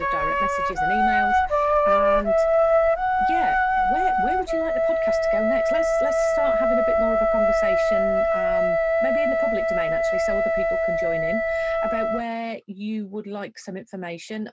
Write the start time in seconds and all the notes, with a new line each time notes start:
0.00 C#5
0.74 F#5
1.49 D5
2.24 E5
2.95 F#5
4.46 E5